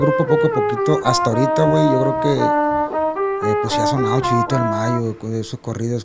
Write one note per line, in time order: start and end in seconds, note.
0.00 0.26 C5
0.27 0.52 A#4
0.52 0.76 G#4
0.76 1.02 G4
1.04 1.30 F4
1.31 2.36 D#4
2.38 2.90 D4
2.92 3.15 D#4
3.15 3.41 G4
3.41 3.67 G#4
3.70 3.96 D4
3.96 4.22 G4
4.22 4.48 F4
4.50 5.02 E4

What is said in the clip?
grupo poco a poquito. Hasta ahorita, güey, yo creo que eh, pues ya ha sonado Chuyito del Mayo, de esos corridos